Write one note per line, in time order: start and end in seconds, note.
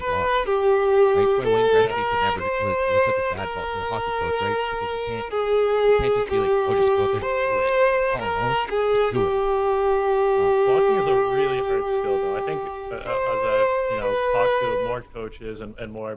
0.00 0.45 B4
0.45 1.42 G4
1.43 1.89 A4
1.89 2.37 A#4
2.39 3.36 C5
3.36 5.30 A#4
5.30 6.26 G#4
6.29 7.21 G4
7.21 8.18 C5
8.19 8.67 A#4
8.69 9.14 G#4
9.14 13.01 G4
13.06 14.01 C5
14.01 14.98 B4